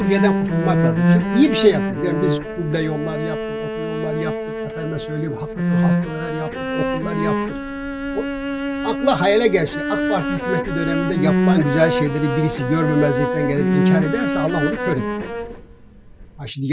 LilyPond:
\new Staff \with { instrumentName = "cello" } { \time 4/4 \tempo 4 = 124 g4 e4 f8 g8 a8 g8 | d4 a2.~ | a2.~ a8 f8~ | f8 ais4 c'4 gis4 cis'8~ |
cis'1 | d'4 cis'8 b8 cis'4 fis4 | b4 ais4 b2 | fis4 cis'4 d'8 b8 gis8 ais8 | }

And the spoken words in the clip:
ruhiyeden kurtulmak lazım. Şimdi iyi bir şey yapıyoruz. Yani biz duble yollar yaptık, otoyollar yaptık. Efendime söyleyeyim hakikaten hastaneler yaptık, okullar yaptık. O akla hayale geldi. AK Parti hükümeti döneminde yapılan güzel şeyleri birisi görmemezlikten gelir inkar ederse Allah onu kör eder. Ha şimdi